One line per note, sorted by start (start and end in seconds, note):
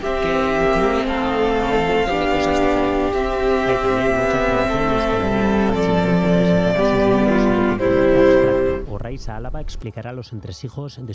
0.00 0.56 C4
0.00 2.11 C4
0.00 1.03 G4
0.00 1.06 E5
0.57 1.04 A#3
1.04 2.08 A3
1.04 2.08 A4
1.04 3.13 F5
2.08 3.11 B3
2.08 3.14 D4
2.08 4.66 G4
3.13 4.16 C4
3.13 6.77 C4
3.13 5.72 E5
4.16 4.67 B3
4.67 5.19 A3
4.67 6.74 A4
5.22 5.73 G3
5.73 6.74 F3
5.73 7.78 D5
6.74 7.77 G3
6.74 7.79 B3
6.74 7.28 G4
7.29 7.79 F4
7.78 8.81 C3
7.78 8.82 G3
7.78 8.82 E4
7.78 8.81 C5